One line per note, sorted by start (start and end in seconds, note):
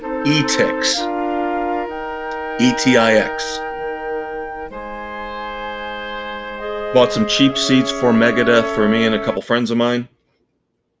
0.00 0.94 C4
0.00 0.94 D#4
0.00 0.95 A4
0.00 0.92 C5
0.92 1.86 D4
0.92 1.90 F4
0.92 4.70 A#4
0.92 1.86 F5
1.86 3.74 D#4
1.86 6.59 D#4
1.86 4.69 G5
3.78 4.69 D#3
4.69 7.48 G#3
4.69 7.52 C5
4.69 6.58 G#5
6.58 8.46 G#4
6.58 7.50 D#5
7.48 9.35 C#4
7.48 9.38 C#5
7.48 9.37 E5
8.47 9.38 A4